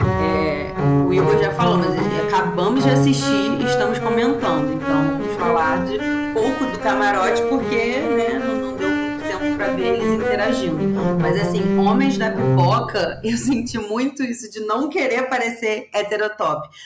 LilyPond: \new Staff \with { instrumentName = "double bass" } { \time 4/4 \tempo 4 = 150 fis2 cis4 dis4 | f8 fis8 gis2 cis4 | cis'4 b4 ais4 c'4 | cis'4 gis8 ais8 c'4 d'4 |
dis'4 c'4 ais4 gis4 | ais4 c'4 d'4 dis'8 d'8 | c'8 ais8 a8 b8 c'4 g8 f8 | dis8 f8 g2 c4 | }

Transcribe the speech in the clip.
é, o Igor já falou, mas acabamos de assistir e estamos comentando. Então, vamos falar de pouco do camarote, porque né, não, não deu muito tempo para ver eles interagindo. Mas assim, homens da pipoca, eu senti muito isso de não querer parecer heterotop.